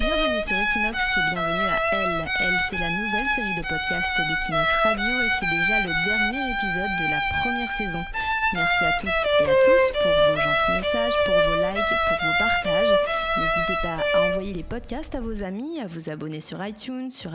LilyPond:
\new Staff \with { instrumentName = "violin" } { \time 4/4 \tempo 4 = 133 dis''4 gis''4 fis''4 e''4~ | e''4 fis''4 gis''2 | fis''2 e''4 fis''4 | g''4 fis''4 g''2~ |
g''2 a''4 f''4 | e''8 d''8 c''4 d''4 e''4 | d''2 e''4 f''4 | d''4 e''2 d''4 | }